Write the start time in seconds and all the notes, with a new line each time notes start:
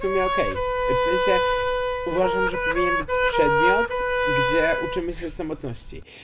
0.00 C#5
0.54 B4
2.22 A#4
2.52 B4
2.74 C#5
3.08 B4
3.32 A#4
3.89 B4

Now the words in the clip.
sumie okej. Okay. W sensie uważam, że powinien być przedmiot, gdzie uczymy się samotności